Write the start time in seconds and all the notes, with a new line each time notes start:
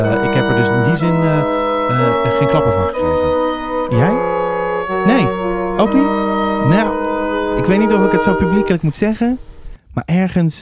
0.00 G3 E4 A#4 F#5
0.97 G#3 D#4 B4 E5
1.95 A#3 C#4 C#5
2.92 B3 D#4 B4 D#5
3.90 F3 G#4 C#5
4.84 F#3 F#4 A#4
5.37 F4
5.82 G3 D#4 D#5
6.79 G#3 B4
7.28 G#4
7.74 D#3 A#4
8.28 G4